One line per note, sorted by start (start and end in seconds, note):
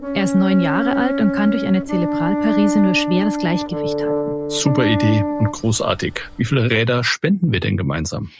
0.00 1.85 C#4
1.87 3.69 D4
3.69 4.62 D3
4.62 5.54 D4